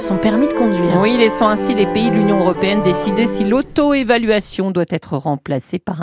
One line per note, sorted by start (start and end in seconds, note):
0.00 0.52 G#3
0.00 1.01 E4
0.00 0.51 B4
0.00 0.28 E5
0.32 0.53 D5
0.52 0.77 A3
0.52 1.53 A4
0.52 1.53 C5
0.80 1.02 G3
1.02 1.52 F#3
1.02 2.02 D4
1.53 1.78 G3
1.53 2.54 G4
1.53 2.03 B4
1.79 2.02 F3
2.02 2.52 E3
2.02 2.53 E4
2.02 2.54 C5
2.54 2.79 F#3
2.54 3.55 D4
2.54 3.29 A4
2.54 3.04 D5
2.79 2.90 D3
2.90 3.03 F#3
3.04 3.57 G3
3.04 3.55 B4
3.31 3.56 G4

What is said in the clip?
son permis de conduire. Oui, laissant ainsi les pays de l'Union européenne décider si l'auto-évaluation doit être remplacée par